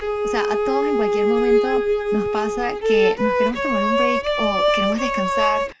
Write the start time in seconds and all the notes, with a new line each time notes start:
0.00 G#4
2.81 A4
3.17 B4
3.55 C#5
4.23 D5
4.97 C#5